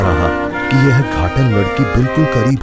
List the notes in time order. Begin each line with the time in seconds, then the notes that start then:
0.00 A#3 D4 F4 A#4
0.49 D4 F4 A#4 F5
1.01 D#4 G5
1.26 A#4 D#5
1.50 A#3 D5 F5
1.75 G#4
2.00 C4 G4 C5 D#5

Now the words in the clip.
रहा कि यह घाटन लड़की बिल्कुल करीब